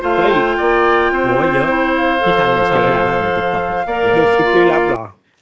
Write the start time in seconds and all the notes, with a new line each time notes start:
0.00 A3 F4 C5 F5
0.28 G5
0.57 A#3 D5
1.10 C4 C5
1.67 E4
1.95 F5
2.19 F3 A4
3.85 A#3 A#4 D5
4.43 F4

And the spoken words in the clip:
เฮ้ยโอ้ยเยอะพี่ทันเนี่ยชอบเยอะดูอะ มากเลยทิกตอกเนี่ยเยอะดูเลยคลิปลี้ลับเหรอ